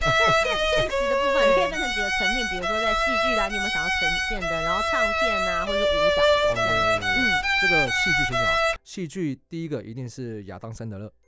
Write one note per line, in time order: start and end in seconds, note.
0.01 0.44 E5
0.44 0.88 D#5
0.90 1.72 C#5
1.72 2.60 F#5
2.62 3.49 E5
3.49 4.37 F#5
4.41 5.66 E5
5.66 6.54 D5
6.55 6.99 E5
7.01 7.42 F#5
7.42 7.86 G5
7.87 8.30 F#5
8.32 8.75 E5